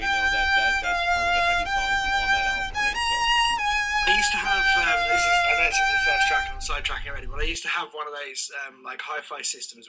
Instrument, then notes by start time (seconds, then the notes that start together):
violin
0.00 G5
0.83 F5
1.65 G5
2.74 G#5
2.94 A#5
3.58 G#5
4.44 G5
4.85 F5
5.71 G5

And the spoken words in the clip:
You know that that that's probably one of the heavy songs on that album, right? So I used to have um, this is I know it's in the first track and I'm sidetracking already, but I used to have one of those um, like hi-fi systems